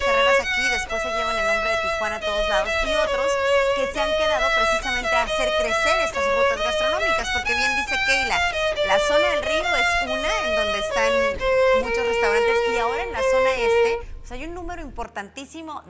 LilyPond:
\new Staff \with { instrumentName = "violin" } { \time 4/4 \tempo 4 = 137 cis''4 fis''4 e''2~ | e''4 dis''4 e''8 dis''8 cis''4~ | cis''4 dis''4 e''4 fis''8 e''8 | dis''4 e''4 cis''4 dis''4 |
e''8 fis''8 gis''4 g''4 f''8 dis''8 | d''4. dis''8 f''4 dis''4~ | dis''4 cis''4 c''4 ais'4~ | ais'2 c''4 ais'4 | }